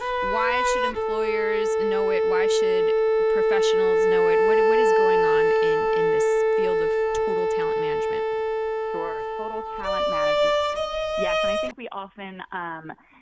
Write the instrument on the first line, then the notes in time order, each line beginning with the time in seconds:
violin
0.00 B4
0.94 A4
9.83 D5
10.75 D#5